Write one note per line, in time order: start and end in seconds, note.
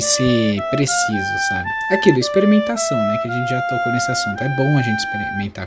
0.00 0.55 D5
0.56 0.83 E5
0.86 1.11 F5
1.11 1.64 G5
1.64 2.18 A5
2.20 2.74 D5
2.74 3.27 E5
3.27 4.35 F5
4.35 5.44 G5